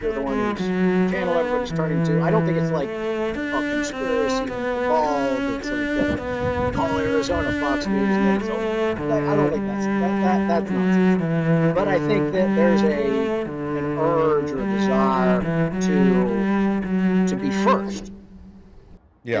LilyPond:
\new Staff \with { instrumentName = "cello" } { \time 4/4 \tempo 4 = 107 a8 gis8 fis4 b4 e4~ | e4 a4 d'4 c'4 | b4 cis'4 d'4 b4 | cis'4 d'4 g4 a4 |
d4 g2 fis4 | e4 d4 g4 a4 | d2 g4 fis8 e8 | fis4 g4 fis4 g4 | }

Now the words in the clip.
you're the one whose channel everybody's turning to. I don't think it's like a conspiracy and cabal that's like uh, call Arizona Fox News and then it's over. I don't think that's that, that that's nonsense. But I think that there's a an urge or desire to to be first Yeah.